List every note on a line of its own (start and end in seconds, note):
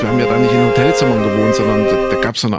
0.00 0.57 G#3
0.00 1.17 G#4
0.00 2.27 C5
0.00 1.18 F5
0.60 1.14 A#3
1.14 2.27 C4
1.14 2.27 G4
1.14 2.27 D#5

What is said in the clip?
Wir haben ja da nicht in Hotelzimmern gewohnt, sondern da, da gab es so eine